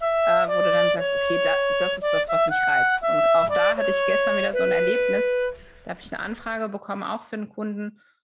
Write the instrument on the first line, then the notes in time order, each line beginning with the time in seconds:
clarinet
0.00 E5
0.47 D5
0.98 C#5
2.01 D5
2.27 E5
2.49 F#5
3.01 E5
3.49 D5
3.77 C#5
4.53 B4